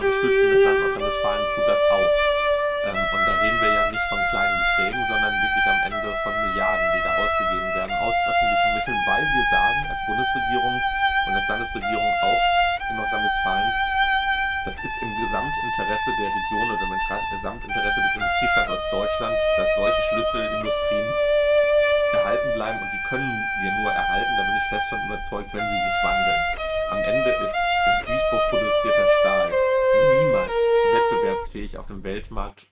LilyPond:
\new Staff \with { instrumentName = "violin" } { \time 4/4 \tempo 4 = 61 g'4 d''2 e''4 | f''4 g''4 e''2 | f''4 gis''4 g''2 | f''4 g''2 a''4~ |
a''2 g''8 f''8 dis''4~ | dis''4 d''2 g''4~ | g''2 f''4 dis''4 | f''8 dis''8 d''4 c''4 ais'4 | }